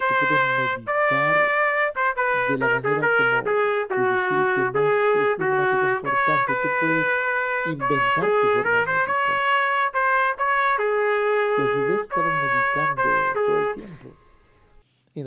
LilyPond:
\new Staff \with { instrumentName = "trumpet" } { \time 4/4 \tempo 4 = 139 c''2 d''2~ | d''8 c''8 b'4 ais'8 gis'8 ais'4 | gis'4 fis'2 gis'4~ | gis'8 fis'4. cis''4 b'4~ |
b'2 cis''4 gis'4 | ais'8 c''8 cis''2 c''4 | cis''4 gis'2. | cis''2 c''4 gis'4 | }